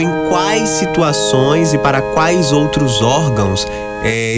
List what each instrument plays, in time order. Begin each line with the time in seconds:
0.00 tuba D#3, trombone D#4, horn A#4, trumpet G5
1.05 tuba G#3, horn C5, trumpet G#5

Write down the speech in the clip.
em quais situações e para quais outros órgãos é,